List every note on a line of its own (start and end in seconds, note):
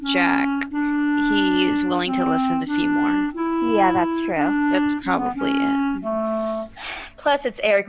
0.00 0.67 C#4
0.71 2.04 D4
2.04 2.65 C4
2.65 3.32 D4
3.34 4.34 E4
4.34 5.01 D4
5.02 5.16 C#4
5.16 5.33 B3
5.34 6.00 C#4
6.00 6.67 A3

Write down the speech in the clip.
Jack, he's willing to listen to Fi more. Yeah, that's true. That's probably it. Plus, it's Erik